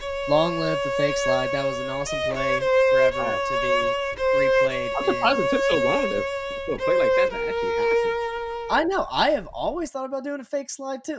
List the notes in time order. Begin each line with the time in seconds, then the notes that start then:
0.00 C#5
2.06 D#5
2.35 C#5
2.60 C5
3.11 C#5
4.17 C5
4.69 C#5
6.78 C5
7.29 A#4